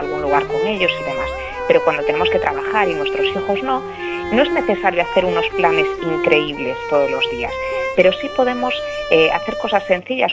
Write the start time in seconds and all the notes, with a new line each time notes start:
0.02 F#4
0.26 G4
0.48 A4
0.75 C5
1.52 B4
1.99 A4
2.48 G4
3.97 F4
4.99 A#4
5.25 A4
5.51 G4
5.98 F4
6.52 A#4
7.47 C5
8.00 D5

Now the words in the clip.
algún lugar con ellos y demás. Pero cuando tenemos que trabajar y nuestros hijos no, no es necesario hacer unos planes increíbles todos los días. Pero sí podemos eh, hacer cosas sencillas,